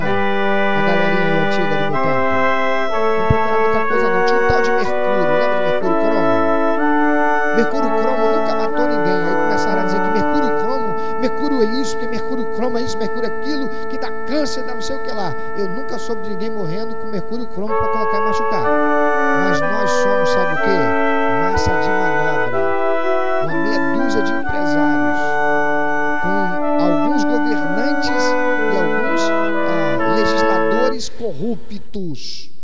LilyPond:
<<
  \new Staff \with { instrumentName = "clarinet" } { \time 4/4 \tempo 4 = 62 d''2 e''2 | fis''4 d''4 e''4 fis''4 | e''4 fis''2 e''4~ | e''1~ |
e''2.~ e''16 fis''8.~ | fis''16 g''2 fis''4 e''8.~ | e''16 a''8 g''8 fis''2~ fis''16 e''8 | fis''2 e''8 d''8 cis''4 | }
  \new Staff \with { instrumentName = "trumpet" } { \time 4/4 b'2 c''4 cis''4~ | cis''4 b'4 a'2~ | a'1~ | a'1~ |
a'2~ a'16 cis''4 d''8.~ | d''4~ d''16 e''4 b'4.~ b'16~ | b'16 a'2.~ a'8.~ | a'4 b'2 a'4 | }
  \new Staff \with { instrumentName = "saxophone" } { \time 4/4 g'2. a'4 | fis'2 e'4 d'4 | cis'4 d'2 cis'4~ | cis'1~ |
cis'2~ cis'16 a'4.~ a'16~ | a'16 b'4 a'2 g'8 fis'16~ | fis'16 e'4 d'2~ d'8.~ | d'2 e'2 | }
  \new Staff \with { instrumentName = "bassoon" } { \time 4/4 g2 c'4 a4 | ais4 b4 cis'4 d'4 | a4 d8 e8 fis8 d8 a4~ | a1~ |
a2.~ a16 d'8 cis'16~ | cis'16 b4 cis'4 dis'4 e'8.~ | e'16 cis'4 d'8. d4 d'4~ | d'8 cis'8 b8 a8 gis4 a4 | }
>>